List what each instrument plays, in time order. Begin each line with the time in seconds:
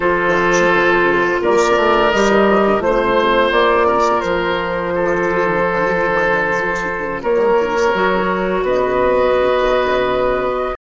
0.00 bassoon F3, clarinet F4, oboe A4, flute C5
1.41 bassoon A#3, oboe A#4, flute D5
1.76 bassoon A3
2.10 bassoon G3, clarinet G4, flute D#5
2.79 bassoon A3, clarinet F4, flute C5
2.85 oboe C5
3.51 bassoon A#3, flute D5
3.87 oboe A#4
4.20 bassoon F3, flute C5
4.95 oboe A4
7.22 bassoon A#3, oboe A#4, flute C#5
7.94 bassoon F#3, clarinet F#4
8.62 bassoon B3, oboe B4, flute D#5